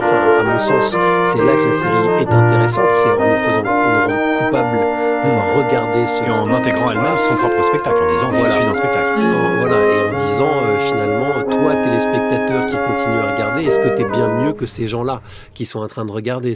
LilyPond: <<
  \new Staff \with { instrumentName = "trumpet" } { \time 4/4 \tempo 4 = 132 ais'4. c''8 d''4 c''4~ | c''4 ais'4 d''4 dis''4 | f''4 g''4 f''2~ | f''2~ f''16 dis''4 f''8.~ |
f''16 c''4 cis''4 dis''4 f''8.~ | f''16 gis''4 dis''4 f''4.~ f''16~ | f''4~ f''16 gis''2~ gis''16 fis''8 | f''2 dis''8. cis''16 b'4 | }
  \new Staff \with { instrumentName = "horn" } { \time 4/4 f'4 g'8 a'8 ais'2 | a'4 f'4 ais'4. a'8 | ais'1~ | ais'2~ ais'8. a'8 ais'8.~ |
ais'16 a'4 ais'4 gis'4.~ gis'16~ | gis'1~ | gis'1~ | gis'2 ais'4 gis'4 | }
  \new Staff \with { instrumentName = "trombone" } { \time 4/4 d'4 dis'4 f'4 g'4 | f'8 dis'8 d'4 f'4 dis'4 | f'4 dis'4 d'2~ | d'2~ d'16 dis'4 f'8.~ |
f'2~ f'16 dis'4 cis'8.~ | cis'4~ cis'16 c'4 cis'4.~ cis'16~ | cis'4~ cis'16 dis'2~ dis'8. | cis'2 ais4 dis'4 | }
  \new Staff \with { instrumentName = "tuba" } { \time 4/4 ais8 a8 g4 f4 dis4 | f4 ais,4 ais4 c'4 | d'4 dis'4 ais2~ | ais2~ ais16 c'4 cis'8 dis'16~ |
dis'16 f'4 ais4 c'4 cis'8.~ | cis'16 f4 gis4 cis4.~ cis16~ | cis16 cis'4 c'2~ c'8. | cis'2 g4 gis4 | }
>>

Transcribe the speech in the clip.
Enfin à, à, mon sens c'est là que la série est intéressante. C'est en nous faisant en nous rendant coupables d'avoir mmh. regardé ce et en intégrant elle-même son propre spectacle en disant voilà. je suis un spectacle. Mmh. En, voilà, et en disant euh, finalement, toi, téléspectateur qui continue à regarder, est-ce que tu es bien mieux que ces gens-là qui sont en train de regarder?